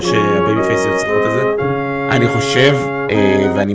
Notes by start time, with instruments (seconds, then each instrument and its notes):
0.00 tuba F3, trombone C#4, horn G#4, trumpet C#5
0.55 tuba F#3, horn A#4, trumpet D#5
1.05 tuba G#3, trombone C4, horn G#4
1.56 tuba C#3, trombone C#4, trumpet F5
3.13 tuba C4, trombone D#4, trumpet G#5
3.41 trumpet F#5
3.55 trumpet G#5